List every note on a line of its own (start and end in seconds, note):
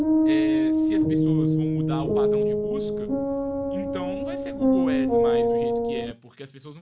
0.00 1.02 D#4
1.02 2.04 D#3
2.08 3.08 G#3
3.08 4.60 C#4
4.60 5.08 C4
5.08 6.10 A#3